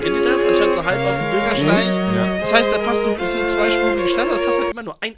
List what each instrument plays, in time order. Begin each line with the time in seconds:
0.00 cello C#4, viola F4, violin G#4 C#5
0.42 cello C4
0.77 cello A#3, viola A#4, violin C#5 F5
1.19 cello G#3
1.60 cello F#3, violin D#5
2.39 cello G#3, viola G#4, violin C5
2.78 violin A#4
3.15 cello A3, viola F4, violin C5 F5
3.93 cello A#3, violin C#5
4.34 violin A#4